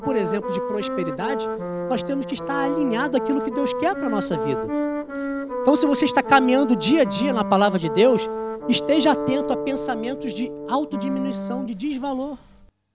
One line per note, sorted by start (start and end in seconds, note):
0.00 0.39 A3
0.41 0.78 B3
0.78 1.17 C4
1.18 1.57 A3
1.57 2.35 F3
2.35 3.12 E3
3.12 3.49 A3
3.49 3.88 B3
3.90 4.29 C#4
4.30 4.66 A3
4.66 5.04 D4
5.08 5.47 C#4
5.48 6.23 B3
6.23 7.01 A3
7.02 7.80 G3
7.80 8.58 A3
8.59 10.90 D3
10.90 11.68 G3